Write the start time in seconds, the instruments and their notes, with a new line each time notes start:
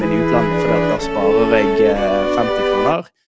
0.00 cello E3, viola E4, violin G#4 B4
0.50 viola D4
0.97 cello A3, viola C#4, violin A4
1.95 cello B3, viola D4, violin F#4 D5
2.44 viola G4, violin B4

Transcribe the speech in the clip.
min i utlandet fordi at da sparer jeg 50 eh, kroner,